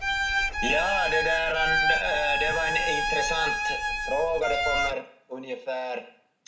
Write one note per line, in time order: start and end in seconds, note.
0.00 0.50 G5
0.53 1.53 G#5
1.53 2.03 G5
2.03 4.41 G#5
4.41 4.92 F5